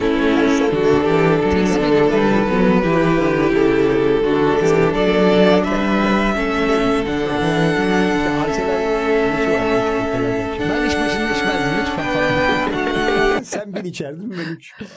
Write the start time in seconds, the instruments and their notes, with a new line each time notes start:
0.00 cello A3, viola C#4, violin E4 A4
0.70 cello D3, viola D4, violin F#4
1.03 cello E3, violin G4
1.40 cello F#3, violin A4
1.77 cello D3
2.10 cello G3, violin B4
2.46 cello F#3, viola B3
2.82 cello E3, viola E4, violin G4
3.17 cello D3
3.51 cello C#3, violin A4
4.22 cello D3, viola D4, violin F#4
4.60 cello E3, violin G4
4.93 cello F#3, violin A4 D5
5.63 cello G3, violin B4 E5
6.34 cello A3, viola C#4, violin A4
7.05 cello D3, viola D4, violin F#5
7.40 cello E3
7.77 cello F#3
8.13 cello D3
8.45 cello A3, viola C#4, violin E5
10.57 viola D4, cello D4, violin F#5
11.28 cello C#4
11.97 cello B3, violin B4 G5
12.70 cello A3, violin F#4 F#5
13.05 violin G4